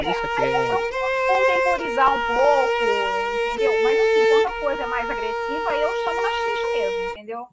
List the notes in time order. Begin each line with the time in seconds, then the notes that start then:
0.02 A#4
0.91 C5
1.78 A#4
3.57 A4
4.47 A#4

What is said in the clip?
é, deixa quieto. Contemporizar um pouco, entendeu? Mas assim, quando a coisa é mais agressiva, eu chamo na xincha mesmo, entendeu?